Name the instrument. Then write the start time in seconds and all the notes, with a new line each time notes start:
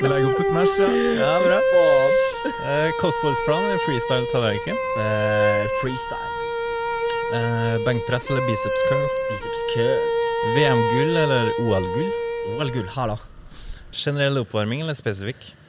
violin
0.00 G4
1.17 C5
2.32 A#4
4.68 C5
5.87 A#4
8.25 C5
9.40 A#4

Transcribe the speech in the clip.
Legg opp til Smash, ja. Ja, bra. Faen. Eh, kostholdsplan eller freestyle-tallerken? Uh, freestyle. Uh, benkpress eller biceps curl? Biceps curl. VM-gull eller OL-gull? OL-gull, hallo. Generell oppvarming eller spesifikk?